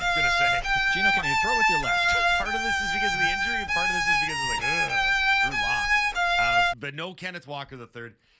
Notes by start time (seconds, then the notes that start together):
0.00 F5
0.63 G5
1.22 A5
1.82 F5
2.45 G5
3.67 G#5
4.29 A#5
4.61 G#5
4.89 G5
5.51 G#5
6.14 F5